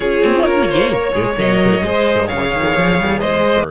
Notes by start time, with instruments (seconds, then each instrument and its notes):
0.00 cello C#4, viola F4, violin G#4 C#5
0.22 cello C4
0.44 cello A#3, violin A#4
0.69 violin C5
0.92 viola A#4, violin C#5
1.12 cello G#3, viola G#4
1.37 cello F#3, viola A#4, violin D#5
1.82 cello G#3, viola G#4, violin C5
2.27 cello C#3, violin C#5 F5
2.53 cello D#3
2.76 cello F3
2.99 cello G3
3.20 cello G#3, violin C5 D#5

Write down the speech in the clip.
It wasn't a game. this game could have been so much worse if it wasn't for